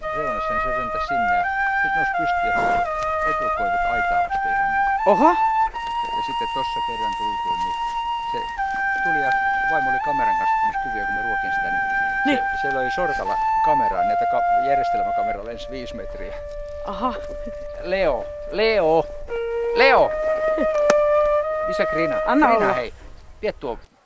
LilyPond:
\new Staff \with { instrumentName = "flute" } { \time 4/4 \tempo 4 = 84 dis''4. f''8 g''4 f''4 | dis''4 f''4 g''4 a''4 | ais''1 | g''2 a''4 g''4~ |
g''2~ g''8 a''4 f''8~ | f''4. d''2~ d''8~ | d''2. ais'4 | dis''4 d''4 dis''2 | }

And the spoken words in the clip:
reunassa, niin se röntäsi sinne ja nousi pystyyn ja etukoivat aitaa vasta ihan niin kuin. Oho. Ja sitten tuossa kerran tultiin, niin se tuli ja vaimo oli kameran kanssa ottamassa kuvia, kun mä ruokin sitä, niin, niin. Se, siellä oli sorkalla kameraa, että ka- järjestelmäkamera lensi viisi metriä. Aha. Leo, Leo, Leo! Missä Krina? Anna Krina, olla. hei, vie tuo,